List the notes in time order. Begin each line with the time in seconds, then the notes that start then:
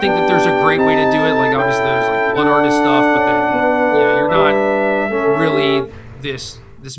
0.00 B3 D4 G4 G5
0.76 C4 D#4 A5
1.18 A4
1.56 C#4 E4 G5
2.35 D4 F#5
3.12 C#4
3.52 B3 B4
3.90 A3
4.28 G3 E5
5.08 A3 C#4 A4
5.50 G4